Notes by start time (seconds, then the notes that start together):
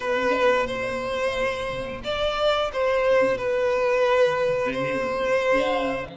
0.00 B4
0.66 C5
2.03 D5
2.72 C5
3.37 B4
4.72 C5